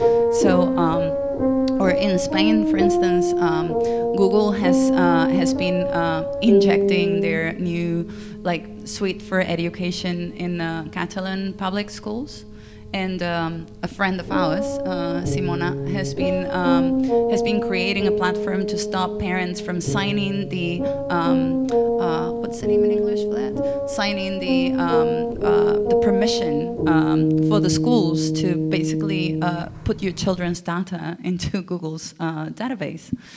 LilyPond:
\new Staff \with { instrumentName = "tuba" } { \time 4/4 \tempo 4 = 65 ais8 c'8 cis'8 c'8 cis'8 dis'8 f'4 | ais4 c'4 cis'4 g4 | gis1~ | gis2.~ gis8 cis'8~ |
cis'8 cis4 cis'8 c'8 ais4 gis8~ | gis4. cis4 cis'8 c'8 ais8~ | ais8 gis4 cis'4 c'8 ais8 gis8 | ais4 dis2. | }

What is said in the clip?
So, um, or in Spain, for instance, um, Google has, uh, has been uh, injecting their new like suite for education in uh, Catalan public schools. And um, a friend of ours, uh, Simona, has been um, has been creating a platform to stop parents from signing the um, uh, what's the name in English for that? Signing the um, uh, the permission um, for the schools to basically uh, put your children's data into Google's uh, database.